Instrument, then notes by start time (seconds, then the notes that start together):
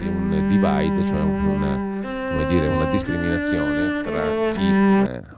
cello
0.00 G3
2.02 C4
3.06 D4
4.04 A3
4.56 G3